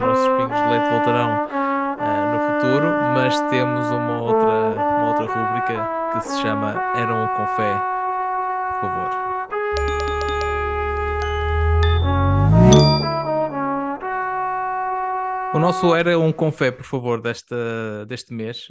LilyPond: \new Staff \with { instrumentName = "trombone" } { \time 4/4 \tempo 4 = 120 c'4 d'2 cis'4 | d'1~ | d'8 a4 d'4 fis'4 e'8~ | e'8 cis'4 fis'2~ fis'8~ |
fis'2. gis'4~ | gis'1 | cis'4 dis'4 e'8 dis'8 cis'4 | fis'1 | }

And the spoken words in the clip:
nossos pingos de leite voltarão no futuro, mas temos uma outra, uma outra rúbrica que se chama Era um com fé, por favor. O nosso era um confé, por favor, desta, deste mês.